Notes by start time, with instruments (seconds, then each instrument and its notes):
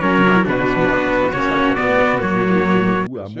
0.00 cello F#3, viola C#4, trumpet A#4 C#5
0.26 viola D4
0.35 viola E4
0.43 cello B2, viola D4, trumpet F#4 B4
0.89 cello B3
1.31 cello A#3, viola C#4, trumpet C#5
1.74 viola B3, cello B3, trumpet D5
2.18 cello F#3, viola A#3, trumpet C#5